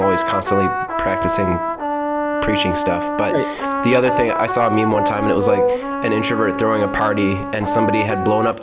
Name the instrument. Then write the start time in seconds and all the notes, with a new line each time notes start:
trombone
0.00 E4
0.46 F#4
0.89 E4
1.78 D4
3.59 C#4
4.05 D4
4.27 E4
4.47 F#4
4.94 D4
5.15 C#4
5.37 B3
5.79 C#4
7.64 D4
8.08 F#4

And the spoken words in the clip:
always constantly practicing preaching stuff. But Right. the other thing, I saw a meme one time, and it was like an introvert throwing a party, and somebody had blown up